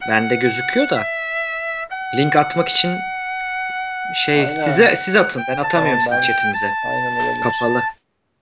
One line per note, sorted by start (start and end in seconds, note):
0.00 0.94 F#5
0.94 1.88 E5
1.90 5.37 F#5
5.37 5.60 G5
5.62 6.09 A5
6.10 6.53 G5
6.53 7.94 A5